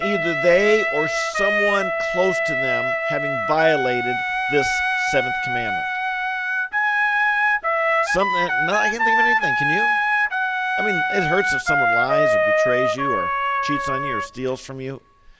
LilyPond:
\new Staff \with { instrumentName = "trumpet" } { \time 4/4 \tempo 4 = 134 e''2. dis''4 | e''1 | fis''1~ | fis''2. gis''4~ |
gis''4 e''4 gis''16 b''8. fis''8 gis''8 | a''4 gis''2 fis''4~ | fis''2 f''4 dis''4~ | dis''4 cis''2. | }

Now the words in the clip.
either they or someone close to them having violated this seventh commandment. Something, eh, no, I can't think of anything. Can you? I mean, it hurts if someone lies or betrays you or cheats on you or steals from you.